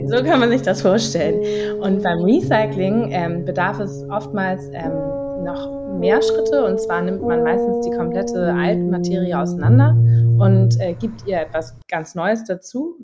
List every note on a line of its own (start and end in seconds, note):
0.00 1.20 C#3
1.20 2.40 G#3
2.42 4.82 C#3
4.83 5.98 C#4
5.98 7.18 A3
7.22 8.41 A#3
8.41 9.61 F3
9.62 10.82 A#2